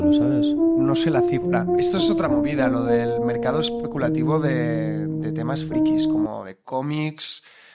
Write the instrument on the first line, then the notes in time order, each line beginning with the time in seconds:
tuba
0.00 D4
0.57 E4
1.13 F4
1.42 F3
1.66 F4
1.97 E4
2.27 D4
2.57 C4
2.85 A#3
3.99 D#3
5.71 D#4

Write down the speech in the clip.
¿Lo sabes? No sé la cifra. Esto es otra movida, lo del mercado especulativo de, de temas frikis, como de cómics.